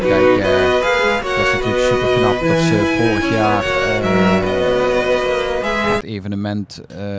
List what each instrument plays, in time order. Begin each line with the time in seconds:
0.00 cello B2, viola D#4, violin F#4 B4
0.41 cello B3, viola F#4, violin B4 D#5
0.81 cello A#3, viola G#4, violin F5
1.02 cello G#3
1.22 cello A#3, viola F#4, violin C#5 F#5
1.58 cello B3, violin B4 D#5
2.02 cello B2
2.41 cello E3, viola E4, violin G#5
2.79 cello E4
3.02 cello D#4
3.21 cello C#4, violin C#5
3.41 cello B3
3.60 cello A#3, viola F#4, violin F#5
4.03 cello F#3, violin A#4 E5
4.40 cello B3, violin B4 D#5
5.21 cello A#3
5.62 cello G#3, viola G#4, violin E5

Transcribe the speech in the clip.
Kijk, het was natuurlijk super knap dat ze vorig jaar eh, het evenement eh,